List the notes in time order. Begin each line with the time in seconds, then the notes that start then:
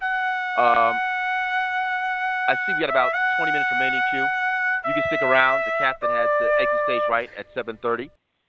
0.00 F#5
2.87 E5
3.13 F#5
4.83 E5
6.01 D5